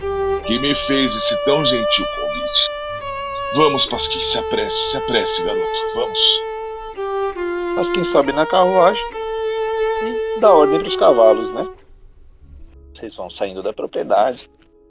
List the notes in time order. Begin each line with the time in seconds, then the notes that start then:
0.00 G4
0.43 D5
3.00 C#5
3.91 A4
6.94 G4
7.35 F4
8.24 A#4
9.12 A4
10.42 G4
10.87 F#4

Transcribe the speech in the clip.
que me fez esse tão gentil convite. Vamos, Pasquim, se apresse, se apresse, garoto. Vamos. Pasquim sobe na carruagem e dá ordem para os cavalos, né? Vocês vão saindo da propriedade